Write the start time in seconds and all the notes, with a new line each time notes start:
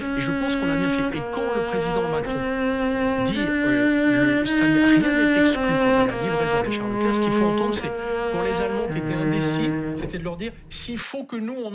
0.00 C#4
1.13 A#3
2.24 C4
3.35 D4
4.45 D#4
5.01 D4
5.54 C4
6.09 A#3
6.65 G#3
7.79 A#3
8.88 D#3